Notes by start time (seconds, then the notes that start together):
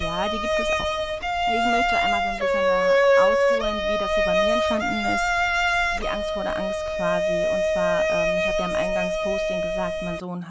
0.00 D#5
1.22 F5
2.40 C#5
3.60 D#5
4.80 F5
6.01 D#5